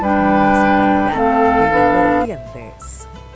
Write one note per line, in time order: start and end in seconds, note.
0.00 1.11 G3
0.00 1.12 D4
0.00 1.12 B4
0.00 1.15 G5
1.12 1.68 A3
1.12 1.68 C4
1.12 2.23 A4
1.12 2.25 F5
1.70 2.25 B3
1.70 2.25 D4